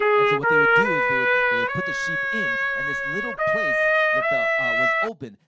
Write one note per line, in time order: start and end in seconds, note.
0.00 0.39 G#4
0.42 0.83 A#4
0.83 1.67 B4
1.67 3.36 C#5
3.38 4.21 D#5
4.21 5.06 E5